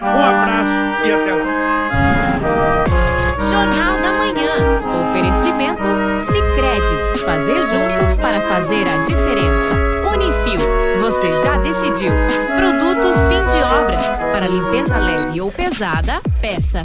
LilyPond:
<<
  \new Staff \with { instrumentName = "flute" } { \time 4/4 \tempo 4 = 125 g'4 ais'2 c''4 | f''4 dis''4 cis''2 | c''4 ais'4 gis'2 | dis''2. e''8 dis''8 |
e''4 dis''4 cis''4 e''4~ | e''2. dis''4 | cis''4 b'4 e''2 | dis''4 e''8 dis''8 cis''4 b'4 | }
  \new Staff \with { instrumentName = "oboe" } { \time 4/4 d'4 g'2 gis'4~ | gis'4 g'4 gis'4 ais'4 | gis'4 g'4 dis'2 | ais'4 c''2 cis''4~ |
cis''4 c''4 gis'4 cis''4~ | cis''4 b'4 cis''4 b'4 | ais'4 gis'2 fis'4~ | fis'4 b'8 gis'8 ais'4 fis'4 | }
  \new Staff \with { instrumentName = "clarinet" } { \time 4/4 ais4 d'4 dis'2 | cis'8 c'8 ais4 f'4 dis'4~ | dis'4. cis'8 c'2 | dis'4 gis'2. |
a'8 fis'8 dis'8 e'16 fis'16 e'4 gis'4~ | gis'2 fis'2~ | fis'8 e'8 dis'4 cis'2 | b2 fis'8 e'8 dis'4 | }
  \new Staff \with { instrumentName = "bassoon" } { \time 4/4 g2 dis4 gis4 | cis4 dis4 f4 g4 | gis4 dis4 gis,4 gis4 | g4 gis2 cis'4 |
fis4 gis4 cis4 cis'4~ | cis'4 gis4 ais4 b4 | fis4 gis4 cis'4 ais4 | b8 ais8 gis8 e8 fis4 b,4 | }
>>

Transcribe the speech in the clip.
um abraço e até lá. Jornal da Manhã. Oferecimento Sicredi. Fazer juntos para fazer a diferença. Unifil. Você já decidiu. Produtos fim de obra. Para limpeza leve ou pesada, peça